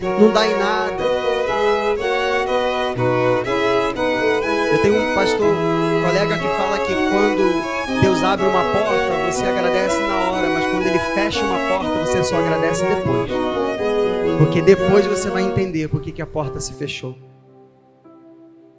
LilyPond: <<
  \new Staff \with { instrumentName = "violin" } { \time 4/4 \tempo 4 = 122 cis''2 dis''4 e''4 | fis''4 dis''4 b'4 e''4 | fis''4 gis''4 fis''4 e''4~ | e''2 fis''4 gis''4~ |
gis''4 e''4 fis''8 e''8 dis''4 | e''4 fis''4 gis''4 fis''8 e''8 | dis''4 cis''2 dis''4~ | dis''4 cis''2. | }
  \new Staff \with { instrumentName = "violin" } { \time 4/4 ais'2 b'2 | cis''4 b'4 fis'4 gis'4 | b'2~ b'8 a'8 gis'4~ | gis'4 cis''4. b'4 cis''8 |
dis''4 cis''2 b'4~ | b'8 ais'8 b'2 cis''4 | b'2 ais'8 gis'8 fis'4 | gis'2 fis'2 | }
  \new Staff \with { instrumentName = "saxophone" } { \time 4/4 fis'2. gis'4 | fis'2 dis'4 e'4 | dis'4 e'4 dis'4 e'4~ | e'4 gis'4 fis'4 e'4 |
dis'4 gis'4 fis'2 | e'4 fis'4 e'4 cis'4 | dis'8 fis'8 gis'4 fis'8 e'8 dis'8 cis'8 | b2 ais8. gis16 ais4 | }
  \new Staff \with { instrumentName = "tuba" } { \time 4/4 fis2 b8 ais8 gis4 | ais4 b4 b,4 cis'4 | b8 a8 gis8 a8 b4 e4~ | e4 cis'4 dis'4 e'4 |
c'4 cis'8 b8 ais4 b4 | cis'4 dis'4 e'4 ais4 | b4 e4 fis4 b8 ais8 | gis8 fis8 e4 fis2 | }
>>